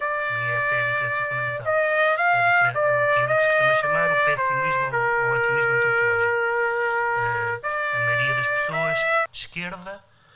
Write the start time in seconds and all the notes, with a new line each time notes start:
0.00 D5
1.64 D#5
2.17 F5
2.74 D5
3.27 D#5
3.82 D5
4.37 C5
4.92 A#4
7.62 D5
8.71 E5